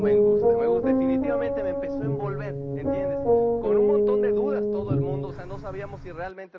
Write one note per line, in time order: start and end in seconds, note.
0.00 0.41 G#3
0.41 0.82 A#3
0.82 1.21 C4
1.21 2.02 C#4
2.02 2.83 C#3
2.85 3.25 C#4
3.25 3.62 A#3
3.62 4.84 G#3
4.89 5.30 C#3